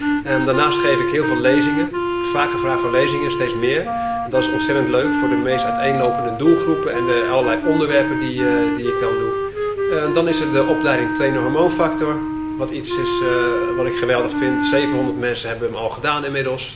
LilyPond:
\new Staff \with { instrumentName = "clarinet" } { \time 4/4 \tempo 4 = 126 d'8 dis'8 f'4. dis'8 d'4 | f'1 | ais4 dis'4. d'4 ais8~ | ais4. g'4 f'4 dis'8 |
d'8 dis'4 d'4 g'4. | gis'8 g'8 f'8 dis'2~ dis'8~ | dis'2. f'4~ | f'4.~ f'16 dis'16 d'2 | }